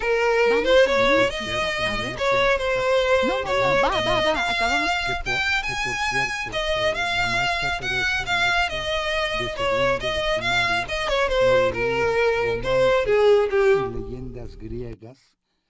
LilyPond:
\new Staff \with { instrumentName = "violin" } { \time 4/4 \tempo 4 = 138 ais'4. c''8 cis''4 dis''4~ | dis''4 cis''4 c''2 | cis''4 dis''4 f''2 | g''4 gis''2 dis''4 |
f''2 fis''4 f''4 | dis''2 cis''4 dis''4 | f''4 dis''8 cis''8 c''4 ais'4~ | ais'4 c''4 gis'4 g'4 | }